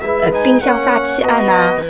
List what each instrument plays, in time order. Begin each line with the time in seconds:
0.00 tuba G#3, trombone E4, horn B4, trumpet E5
0.31 trombone D#4, trumpet G#5
0.60 tuba A#3, trombone C#4, horn C#5, trumpet F#5
1.21 tuba B3, trombone F#4, horn B4, trumpet D#5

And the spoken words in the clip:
呃，冰箱杀妻案呐，